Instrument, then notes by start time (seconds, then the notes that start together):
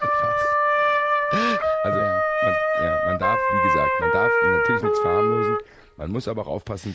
trumpet
0.00 D5
1.60 D#5
3.21 C5
4.01 A#4
4.83 G#4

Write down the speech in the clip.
Was? Also Ja. Man, ja, man darf, wie gesagt, man darf natürlich nichts verharmlosen. Man muss aber auch aufpassen,